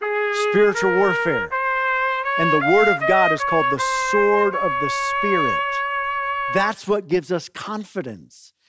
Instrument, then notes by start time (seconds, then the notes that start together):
trumpet
0.01 G#4
0.74 A#4
1.51 C5
2.23 C#5
2.60 F5
3.00 D#5
3.38 C#5
3.77 C5
4.51 C#5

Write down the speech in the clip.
spiritual warfare. And the Word of God is called the sword of the Spirit. That's what gives us confidence